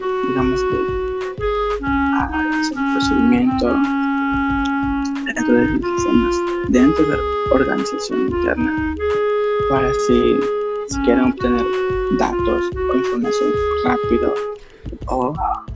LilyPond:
\new Staff \with { instrumentName = "clarinet" } { \time 4/4 \tempo 4 = 132 fis'2. gis'4 | cis'4 dis'4 cis'4. c'8 | cis'2.~ cis'8. dis'16~ | dis'8. f'2 gis'4~ gis'16~ |
gis'4.~ gis'16 fis'8 f'8 dis'4 gis'16~ | gis'1 | cis'4 fis'2 f'4 | fis'4 gis'2. | }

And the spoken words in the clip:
digamos, de, a hacer un procedimiento dentro de sistemas, dentro de la organización interna, para si, si quieren obtener datos o información rápido o